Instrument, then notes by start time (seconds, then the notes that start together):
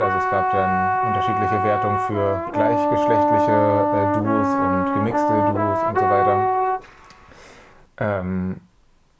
trombone
0.00 F#4
2.12 E4
2.52 D4
4.23 C#4
5.11 D4
5.56 E4
5.95 F#4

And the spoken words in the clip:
Also es gab dann unterschiedliche Wertungen für gleichgeschlechtliche äh, Duos und gemixte Duos und so weiter. Ähm,